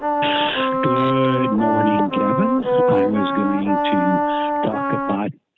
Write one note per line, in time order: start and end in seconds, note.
0.00 0.52 D4
0.53 1.57 C4
1.58 2.09 D4
2.09 2.62 C4
2.62 3.12 B3
3.12 3.65 C#4
3.65 4.70 D4
4.72 5.18 C#4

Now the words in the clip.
Good morning, Kevin. I was going to talk about.